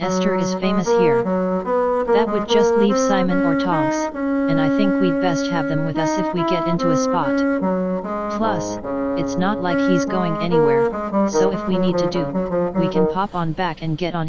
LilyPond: \new Staff \with { instrumentName = "bassoon" } { \time 4/4 \tempo 4 = 146 fis4. gis8 ais4 fis4 | b4 ais8 gis8 ais4 c'4 | cis'4 dis'4 cis'2~ | cis'2~ cis'8 dis'4 e'8~ |
e'8 c'4 cis'4 fis4 gis8~ | gis8 gis,4 cis2 cis'8~ | cis'8 gis4 ais4 gis8 g8 dis8 | gis8 fis8 f8 cis8 fis8 f8 fis8 dis8 | }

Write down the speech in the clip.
Esther is famous here. That would just leave Simon or Tonks, and I think we'd best have them with us if we get into a spot. Plus, it's not like he's going anywhere, so if we need to do, we can pop on back and get on